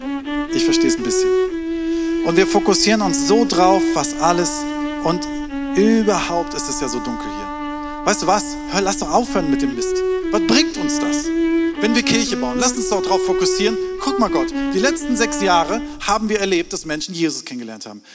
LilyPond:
\new Staff \with { instrumentName = "viola" } { \time 4/4 \tempo 4 = 120 cis'8 d'8 e'4 fis'4 e'4~ | e'2 cis'4 e'4 | d'2. cis'4 | d'1~ |
d'2~ d'8 cis'4 fis'8~ | fis'8 e'4 d'4 e'4 d'8 | cis'8 b4 fis'2~ fis'8 | g'8 e'8 cis'8 fis'16 e'16 d'2 | }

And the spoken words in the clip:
Ich verstehe es ein bisschen. Und wir fokussieren uns so drauf, was alles und überhaupt ist es ja so dunkel hier. Weißt du was? Hör, lass doch aufhören mit dem Mist. Was bringt uns das? Wenn wir Kirche bauen, lass uns doch darauf fokussieren. Guck mal Gott, die letzten sechs Jahre haben wir erlebt, dass Menschen Jesus kennengelernt haben.